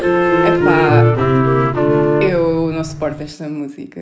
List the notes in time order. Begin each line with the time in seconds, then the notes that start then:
0.00 F3 F4 A4 C5
0.27 E3
0.59 D3 A#4
0.87 A#2 D4 A4
1.14 C3 C4 E4 G4
1.45 A#3
1.72 D3 A3 D4 F4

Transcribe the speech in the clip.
Epá, eu não suporto esta música.